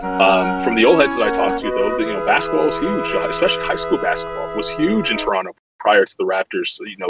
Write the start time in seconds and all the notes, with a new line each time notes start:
0.00 F#3 C#4 A#4 F#5
0.78 C#4 E4 C#5 G#5
1.20 A#3 C#4 F#5
1.61 B3 F#4 B4 D#5
1.99 E3 G#4 E5
4.90 E4
5.11 D#4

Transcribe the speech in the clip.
Um, from the old heads that I talked to, though, the, you know basketball was huge, especially high school basketball was huge in Toronto prior to the Raptors you know